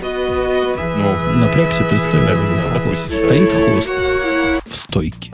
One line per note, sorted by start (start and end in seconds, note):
0.00 0.77 B3
0.00 0.77 F#4
0.00 3.08 B4
0.00 0.76 D#5
0.76 3.08 E3
0.76 3.08 G#4
0.76 3.07 E5
3.08 3.84 A3
3.08 3.84 E4
3.08 3.85 A4
3.08 3.86 C#5
3.84 4.60 A#3
3.84 4.23 F#4
3.84 4.60 C#5
3.84 4.60 F#5
4.23 4.60 E4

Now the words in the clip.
Ну, Напрягся, представил такой да, хост. Допустим, да. Стоит хост в стойке.